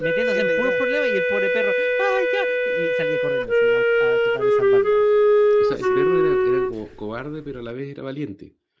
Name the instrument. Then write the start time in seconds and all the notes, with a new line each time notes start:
clarinet
0.00 B4
3.47 A#4
4.38 G#4
4.60 G4
4.83 G#4
5.79 F#4